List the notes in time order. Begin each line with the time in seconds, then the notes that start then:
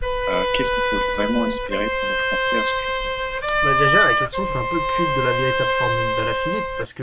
0.02 B4
1.70 C5
3.41 D5
4.32 C5